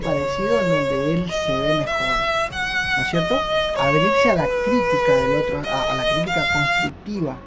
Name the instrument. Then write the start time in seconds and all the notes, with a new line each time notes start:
violin
0.02 C#5
1.28 D#5
1.86 E5
2.51 F#5
3.13 D#5
3.75 C#5
4.36 B4
5.63 D#5
6.26 F5